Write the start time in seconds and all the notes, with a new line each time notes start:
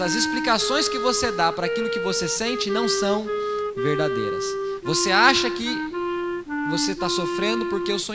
0.00 D#4
0.56 G#4
1.59 A#4
2.44 G#4
2.65 G4
3.23 G#4
3.74 G4
4.82 F4
5.62 D#4
5.90 F4
6.45 D4
6.96 F4